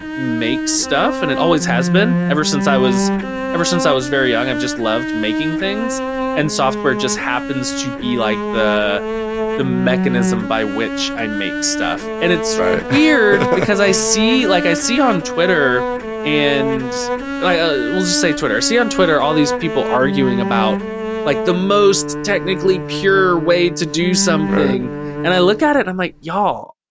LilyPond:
\new Staff \with { instrumentName = "cello" } { \time 4/4 \tempo 4 = 75 dis'4 c'4 f4 g4 | c'4 d'4 dis'4 c'4 | gis4 cis'4 gis4 a4 | fis4 cis'4 d'4 a4 |
b4 a4 d'8 cis'8 b4 | a4 b8 cis'8 d'4 cis'4 | b8 a8 g4 a4 d4~ | d2 g4 d4 | }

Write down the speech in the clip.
make stuff, and it always has been ever since I was ever since I was very young. I've just loved making things, and software just happens to be like the the mechanism by which I make stuff. And it's Right. weird because I see like I see on Twitter and like uh, we'll just say Twitter. I see on Twitter all these people arguing about like the most technically pure way to do something. And I look at it and I'm like, y'all,